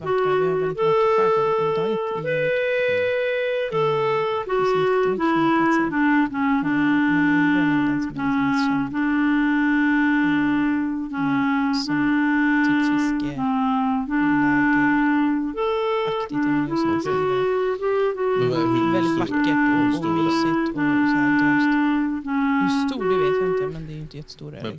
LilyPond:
\new Staff \with { instrumentName = "clarinet" } { \time 4/4 \tempo 4 = 81 fis'4 a'2 b'4~ | b'4 a'4 fis'4 e'4 | d'8 cis'8 d'2 cis'4 | d'2. cis'4 |
d'2 c'4 d'4~ | d'4 a'4 d'8 e'8 fis'4 | g'8 fis'8 e'4 d'4 e'4 | d'2 cis'4 fis'4 | }